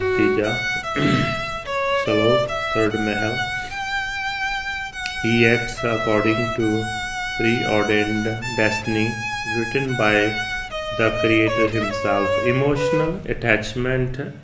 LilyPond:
\new Staff \with { instrumentName = "violin" } { \time 4/4 \tempo 4 = 146 fis'4 fis''4 e''2 | cis''4 d''4 e''4 fis''4~ | fis''4 g''2. | fis''2 e''2 |
fis''1~ | fis''8 a''4 gis''2~ gis''8 | fis''2 dis''2 | cis''8 dis''16 e''16 cis''2 b'4 | }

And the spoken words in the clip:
Tija Salok third Mahal He acts according to preordained destiny written by the Creator Himself. Emotional attachment